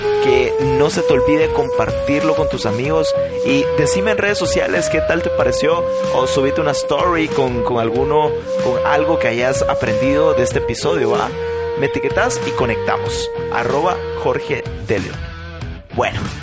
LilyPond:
\new Staff \with { instrumentName = "horn" } { \time 4/4 \tempo 4 = 128 gis'4 a'4 b'4 ais'8 b'8 | cis''4. b'8 cis''4 b'4~ | b'4 cis''4 dis''4 c''4~ | c''2. ais'16 gis'16 ais'8 |
b'8 ais'4. c''2 | cis''4 c''4. ais'8 gis'4 | ais'1~ | ais'1 | }